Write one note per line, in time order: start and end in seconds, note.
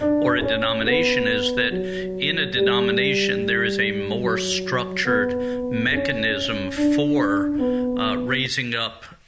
0.00 0.41 D4
0.42 0.84 C#4
0.87 1.70 B3
1.70 2.55 F#3
2.55 4.21 G3
4.21 5.05 F#3
5.05 5.89 B3
5.93 6.76 C#4
6.76 7.58 D4
7.58 8.43 B3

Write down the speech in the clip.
or a denomination is that in a denomination there is a more structured mechanism for uh, raising up